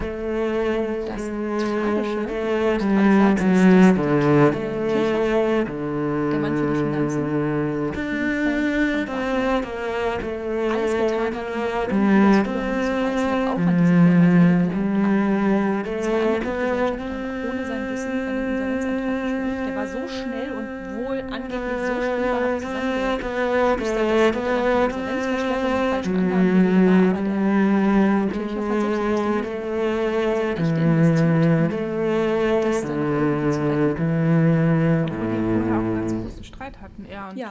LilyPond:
\new Staff \with { instrumentName = "cello" } { \time 4/4 \tempo 4 = 53 a4 gis4 a8 g8 fis8 d8 | a4 d2 d'4 | c'8 ais8 a4 ais8 g8 c'4 | f4 g4 a8 b8 c'4~ |
c'2. b4 | c'8 b8 a8 b8 c'4 fis4 | g4 gis4 a4 e4 | a4 d4 e4 a,4 | }